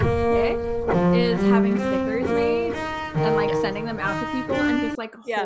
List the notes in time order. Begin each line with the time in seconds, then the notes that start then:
0.00 A#3
0.92 F3
1.36 G3
1.77 C4
2.26 A#3
2.73 D#4
3.15 D#3
4.04 D#4
4.52 D4